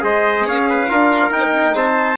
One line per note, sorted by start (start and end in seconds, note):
0.00 0.46 G#3
0.00 0.86 G#4
0.00 0.46 C5
0.00 0.46 D#5
0.46 0.89 C#4
0.46 0.67 C#5
0.46 1.32 F5
0.69 0.90 B4
0.88 1.30 D4
0.88 1.31 F4
0.88 1.74 A#4
1.30 1.73 D#4
1.30 2.16 D#4
1.30 1.75 G5
1.74 2.16 C4
1.74 2.16 C5
1.74 2.16 A5